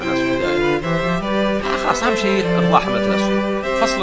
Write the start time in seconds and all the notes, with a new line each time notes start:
0.00 C3 E4 C5 G5
0.41 D3 F4 F5
0.59 B4
0.80 E3 G4 C5 E5
1.03 F3
1.19 G3 B4 D5
1.61 C4 C5 E5
1.82 B3
2.01 A3 A4
2.21 G3
2.41 F3 D5
2.82 G3 G4 B4
3.62 C4 C5 E5